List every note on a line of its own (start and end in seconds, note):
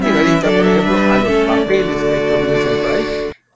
0.00 0.21 G3
0.00 0.41 C#4
0.00 0.44 E4
0.00 0.42 E5
0.24 0.44 E3
0.41 0.85 F#3
0.41 1.24 D4
0.41 0.84 A4
0.41 0.63 D5
0.63 1.46 E5
0.84 1.25 G3
0.84 1.25 B4
1.25 1.66 A3
1.25 1.66 C#4
1.25 1.66 A4
1.46 3.32 D5
1.66 3.31 D3
1.66 3.31 A3
1.66 3.32 F#4